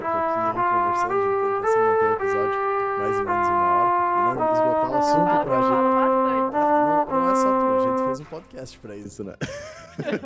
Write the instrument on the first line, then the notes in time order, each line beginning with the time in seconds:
trombone
0.00 E4
0.55 F4
1.09 G4
1.63 A4
2.19 G4
3.26 F4
4.38 D#4
4.91 D4
5.45 C4
6.52 D4
7.09 C4